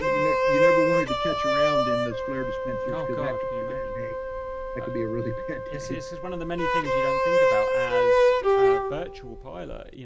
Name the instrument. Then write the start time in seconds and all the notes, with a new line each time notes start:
violin
0.00 C5
1.07 D5
2.10 C5
6.57 B4
6.85 C5
7.90 B4
8.42 G4